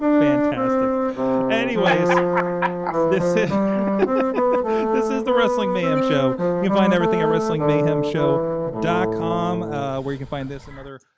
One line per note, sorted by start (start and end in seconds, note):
0.00 0.55 D4
0.55 1.13 C4
1.15 1.73 C3
1.74 2.90 F3
2.90 3.17 E3
3.17 3.47 F3
3.48 4.05 G3
4.05 4.34 C4
4.34 4.63 B3
4.63 5.21 A3
5.25 5.81 B3
5.81 6.37 C4
6.37 6.66 F3
6.68 6.97 G3
6.97 7.56 A3
7.58 8.13 D3
8.13 8.71 E3
8.71 9.88 A2